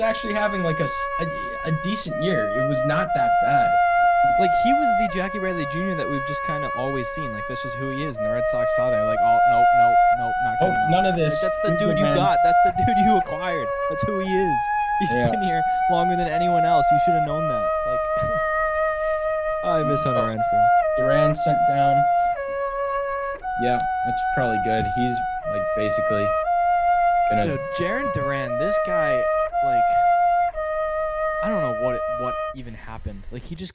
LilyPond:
\new Staff \with { instrumentName = "flute" } { \time 4/4 \tempo 4 = 59 cis''2 dis''4 f''4~ | f''4 cis''2. | dis''4 f''4 fis''4 dis''4 | f''8 fis''8 cis''4 gis''4 fis''4 |
f''4 dis''2. | f''8 dis''8 f''4 cis''4 fis''4~ | fis''4 dis''4 f''4 cis''4 | dis''4 f''4 dis''2 | }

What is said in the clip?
actually having like a a decent year. It was not that bad. Like he was the Jackie Bradley Jr. that we've just kind of always seen. Like that's just who he is. And the Red Sox saw that. Like, oh nope, nope, nope, not enough. none of Like, this. that's the dude you got. That's the dude you acquired. That's who he is. He's Yeah. been here longer than anyone else. You should have known that. Like, I miss Hunter Oh. Renfroe. Duran sent down. Yeah, that's probably good. He's like basically gonna. Dude, Jarren Duran, this guy, like, I don't know what it, what even happened. Like, he just